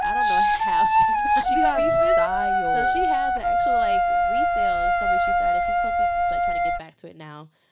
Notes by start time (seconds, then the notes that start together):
0.00 G#5
0.58 A5
1.13 G#5
1.43 F#5
1.73 E5
2.26 F#5
3.42 F5